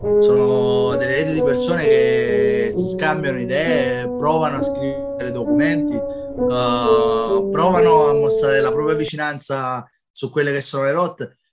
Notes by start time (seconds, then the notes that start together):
0.02 G#3
0.89 C#4
1.37 B3
1.81 A3
2.26 G#3
2.75 F#3
3.65 B3
4.57 C#4
5.45 D4
5.90 C#4
6.38 B3
6.83 A3
7.27 G3
7.74 A3